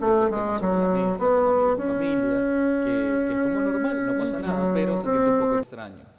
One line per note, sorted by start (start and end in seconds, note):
0.00 0.30 A3
0.30 0.60 G#3
0.60 1.18 F#3
1.18 1.77 B3
1.77 4.44 C#4
4.45 5.04 F#3
5.04 5.63 C4